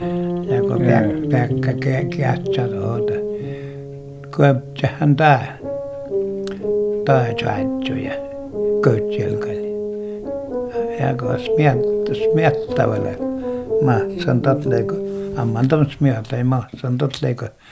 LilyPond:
\new Staff \with { instrumentName = "tuba" } { \time 4/4 \tempo 4 = 123 f4 g8 f8 dis8 d8 c4 | f4 g4 gis4 cis4~ | cis2.~ cis8 cis'8~ | cis'8 g4 gis4 ais4 c'8~ |
c'8 cis'4 gis2~ gis8~ | gis4 cis'8 b8 ais4 b8 a8 | gis4 a4 b4 c'8 b8 | a8 g8 f8 d8 g2 | }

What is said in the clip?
ja kun Jaa. Pekka kätsä tuota köpsähän tää tai saitsuja kõõtjelgai. Ja ko smettavale. Ma san tatleiko, amman tom smetai ma san tatleiko,